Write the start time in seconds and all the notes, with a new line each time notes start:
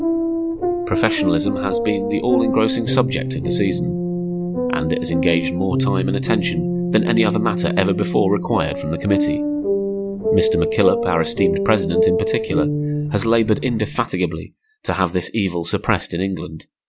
0.00 E4
0.61 F4
0.89 E4
1.16 D4
1.45 C4
1.69 A#3
2.28 C4
2.86 C3
3.43 F3
4.54 B3
5.10 C4
5.70 C3
6.25 F3
8.51 C#4
9.07 D4
9.62 G3
10.22 A3
10.79 A#3
11.36 G3
11.92 A3
12.49 D3